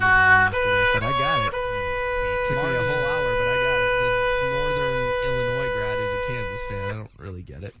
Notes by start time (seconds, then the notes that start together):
0.00 F#4
0.52 B4
1.01 C#5
1.52 B4